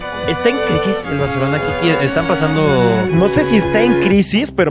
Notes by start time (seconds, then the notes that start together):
0.00 B3 B4 D5 F#5
0.52 A4
1.03 C#4 G#4 C#5 F5
1.55 B3
2.05 A#3 C#4 F#5
2.55 F#3 F#4
3.09 C#3 B4 G#5
3.61 F4